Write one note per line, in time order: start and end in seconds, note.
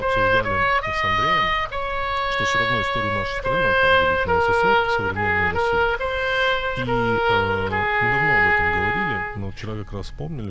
0.00 0.43 C5
0.43 0.81 C#5
0.81 1.67 D#5
1.71 3.42 C#5
3.44 4.27 C5
4.27 5.12 A#4
5.15 5.54 G#4
5.54 5.96 A#4
5.99 6.85 C5
6.87 7.70 A#4
7.70 9.42 G#4